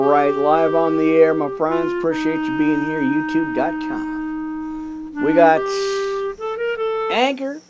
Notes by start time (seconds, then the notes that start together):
0.00 G4
1.68 F4
2.06 D#4
5.12 D4
5.52 G4
6.37 A4
6.57 A#4
6.76 A4